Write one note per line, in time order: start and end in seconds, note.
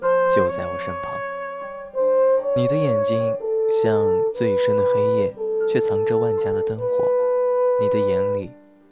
0.01 0.47 C5
0.47 1.92 C#5
1.94 2.42 C5
2.42 3.39 C#5
3.40 4.34 A4
4.34 5.31 B4
5.36 6.77 A4
6.77 8.43 B4